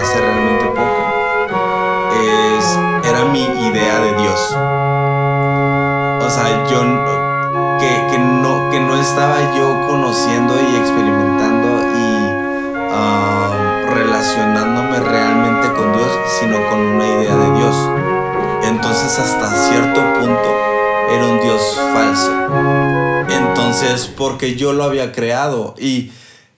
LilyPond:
<<
  \new Staff \with { instrumentName = "trumpet" } { \time 4/4 \tempo 4 = 80 dis''4 f''4 fis''4 gis''4 | fis''2 f''2~ | f''2 gis''2~ | gis''1~ |
gis''4 f''4 gis''4. fis''8 | f''4 dis''2 cis''4~ | cis''4 fis''4 f''4 dis''4~ | dis''4 f''8 fis''8 gis''4 fis''4 | }
  \new Staff \with { instrumentName = "saxophone" } { \time 4/4 b'2 cis''2~ | cis''8 c''16 ais'16 c''4 cis''2~ | cis''1~ | cis''1~ |
cis''2 dis''8 cis''8 dis''4 | cis''2 c''4 gis'4 | ais'2 gis'8 ais'8 c''4~ | c''4 cis''4. b'8 ais'4 | }
  \new Staff \with { instrumentName = "saxophone" } { \time 4/4 fis'4 gis'4 ais'4 gis'4 | ais'8 fis'8 dis'8 gis'2~ gis'8~ | gis'2 f'2~ | f'1~ |
f'4 ais'4 gis'2~ | gis'4 ais'4 gis'8 fis'8 f'4 | fis'4 cis'8 dis'8 f'8 g'8 gis'4~ | gis'4. fis'8 f'4 cis'4 | }
  \new Staff \with { instrumentName = "double bass" } { \time 4/4 b8 ais8 gis4 fis4. f8 | dis4 gis4 cis2~ | cis1~ | cis4. cis'2~ cis'8~ |
cis'2 c'2 | cis'4 fis4 gis4 cis4 | fis8 gis8 ais8 c'8 cis'4 gis4~ | gis4 cis'4 cis4 fis4 | }
>>